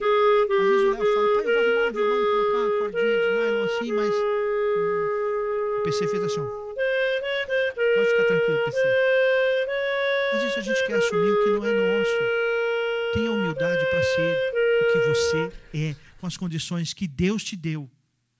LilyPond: \new Staff \with { instrumentName = "clarinet" } { \time 4/4 \tempo 4 = 124 gis'4 g'4 gis'4 ais'4 | gis'2 ais'2 | gis'1~ | gis'2 c''4 cis''8 c''8 |
ais'2 c''2 | cis''2 c''8 ais'8 gis'4 | ais'1 | c''2 ais'2 | }